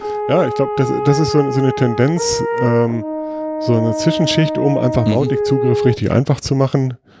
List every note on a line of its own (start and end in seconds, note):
0.00 2.16 G#4
2.16 2.88 A#4
2.90 5.22 D#4
5.22 5.94 G#4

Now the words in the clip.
Ja, ich glaube, das, das ist so, so eine Tendenz, ähm, so eine Zwischenschicht, um einfach mhm. Mautic-Zugriff richtig einfach zu machen.